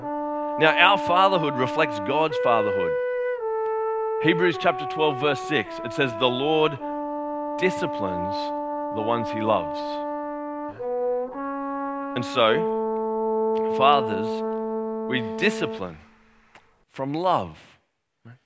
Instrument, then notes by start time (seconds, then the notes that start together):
trombone
0.00 D4
2.29 B4
3.39 A4
4.52 F#4
5.64 E4
6.78 D4
10.74 B3
11.33 C#4
12.43 A3